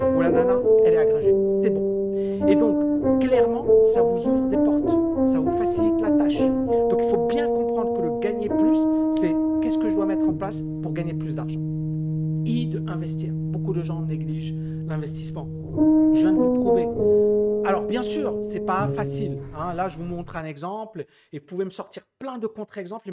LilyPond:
\new Staff \with { instrumentName = "tuba" } { \time 4/4 \tempo 4 = 99 c'8 b8 a4 g2 | d'4 c'8 ais8 a8 ais8 c'8 d'8 | e'8 c'8 f'8 e'8 d'8 c'8 ais4~ | ais2 dis'2~ |
dis'4 dis2.~ | dis1~ | dis2 dis'4 b8 ais8 | gis2. cis4 | }